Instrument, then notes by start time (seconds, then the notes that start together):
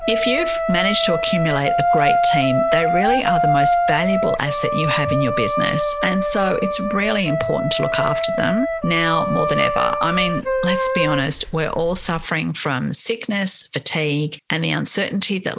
flute
0.00 E5
1.62 F5
2.42 E5
2.81 F5
3.01 G5
3.23 F5
3.97 E5
4.44 D5
7.23 E5
8.81 D5
10.44 C5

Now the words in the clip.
If you've managed to accumulate a great team, they really are the most valuable asset you have in your business. And so it's really important to look after them now more than ever. I mean, let's be honest, we're all suffering from sickness, fatigue, and the uncertainty that